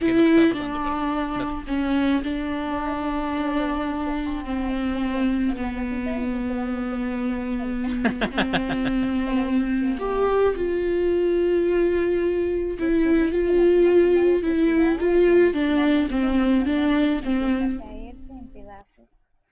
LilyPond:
\new Staff \with { instrumentName = "viola" } { \time 4/4 \tempo 4 = 108 e'4 d'2 cis'4 | d'1 | c'2 b2~ | b2. c'4~ |
c'2 g'4 f'4~ | f'2. e'4 | f'2 e'4 f'4 | d'4 c'4 d'4 c'4 | }